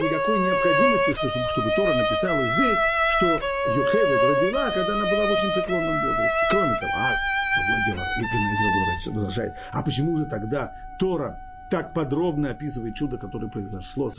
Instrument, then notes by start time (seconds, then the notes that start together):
violin
0.00 C#5
1.16 D#5
2.26 E5
3.41 C#5
4.53 D#5
5.68 E5
6.80 G5
7.97 F#5
8.22 A5
9.07 F#5